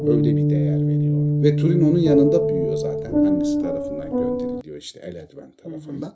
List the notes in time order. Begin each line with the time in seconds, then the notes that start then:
0.00 D3
2.04 A3
3.12 D4
3.61 C#4
4.11 B3